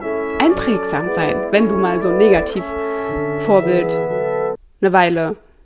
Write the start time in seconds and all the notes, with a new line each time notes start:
0.00 A3 C#4 E4 E5
0.50 F#3 A4 D5
1.00 G#3 B3 E4
1.51 A3 C#4 C#5
2.00 B3 D5
2.53 C#4 A4 E5
3.08 D3
3.57 E3 B3 G#4
4.09 F#3 A4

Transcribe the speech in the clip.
einprägsam sein, wenn du mal so ein Negativvorbild eine Weile